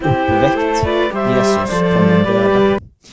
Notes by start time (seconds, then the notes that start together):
0.00 C4 E4 G4 C5
0.28 B3
0.53 A3 A4
0.84 F4 B4 D5
1.10 G3 G4 C5 E5
1.67 F3 A4 D5
2.23 G3 G4 B4